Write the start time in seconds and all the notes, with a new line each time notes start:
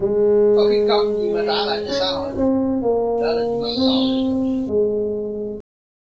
0.00 G#3
1.87 C#4
2.36 C4
2.82 A#3
3.75 C4
4.67 G#3